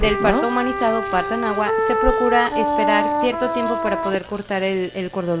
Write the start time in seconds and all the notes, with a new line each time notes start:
0.00 G4
1.65 A4
2.49 D4
3.30 E4